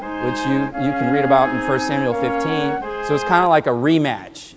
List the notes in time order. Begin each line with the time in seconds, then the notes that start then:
0.00 G#3 D#4 C5 G#5
0.71 C#4 G#4 F5
1.39 C4 D#4 G#5
2.10 A#3 C#4 C#5 F5
2.46 F#5
2.79 G#3 G#4 C5 G#5